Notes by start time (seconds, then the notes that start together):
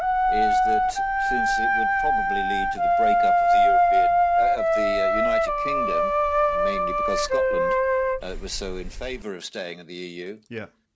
0.00 F#5
0.94 G5
2.76 F5
4.57 E5
5.46 D5
7.29 C5